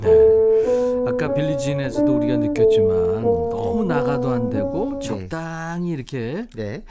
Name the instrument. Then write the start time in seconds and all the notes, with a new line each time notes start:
tuba
0.03 A3
0.64 B3
1.26 C#4
1.94 D4
2.55 A3
3.23 A#3
3.89 B3
4.53 C#4